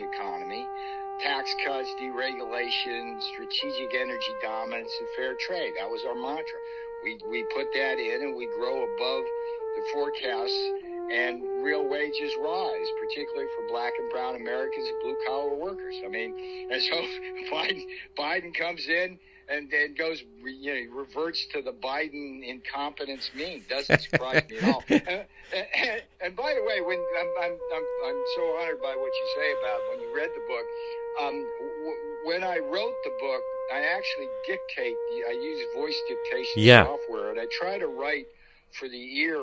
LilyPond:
\new Staff \with { instrumentName = "horn" } { \time 4/4 \tempo 4 = 50 g'2. c''4 | ais'2 a'4 ais'4 | a'8 g'8 f'8 g'8 a'4 ais'4 | a'4 fis'2 g'4~ |
g'1~ | g'2 c''4 b'4 | c''4 ais'2 c''4~ | c''4 ais'2. | }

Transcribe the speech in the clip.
economy, tax cuts, deregulation, strategic energy dominance, and fair trade. That was our mantra. We, we put that in and we grow above the forecasts and real wages rise, particularly for black and brown Americans and blue collar workers. I mean, and so Biden, Biden comes in and then goes, you know, reverts to the Biden incompetence mean. Doesn't surprise me at all. And, and, and, by the way, when I'm, I'm, I'm, I'm so honored by what you say about when you read the book. Um, w- when I wrote the book, I actually dictate. I use voice dictation yeah. software, and I try to write for the ear